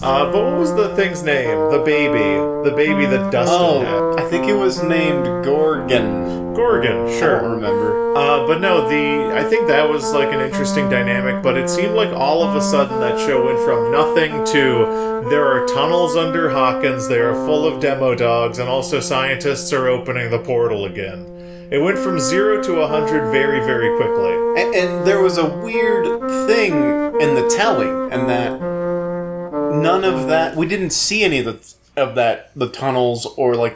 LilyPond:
\new Staff \with { instrumentName = "bassoon" } { \time 4/4 \tempo 4 = 63 f4. dis8 d4 g8 f8 | e8 c8 f4 f,4 ais,4 | ais4 a4 ais8 a8 g4 | f4 g8 a8 ais4 a4 |
b4 c'4 c4 f4~ | f2. c'4 | a4 ais4 f4 ais8 c'8 | d'8 ais8 c'8 c8 f4 d8 c8 | }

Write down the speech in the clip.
Uh, but what was the thing's name? The baby, the baby that Dustin Oh, had. I think it was named Gorgon. Gorgon, sure. I don't remember. Uh, but no, the I think that was like an interesting dynamic. But it seemed like all of a sudden that show went from nothing to there are tunnels under Hawkins. They are full of demo dogs, and also scientists are opening the portal again. It went from zero to a hundred very, very quickly. And, and there was a weird thing in the telling, and that none of that we didn't see any of the of that the tunnels or like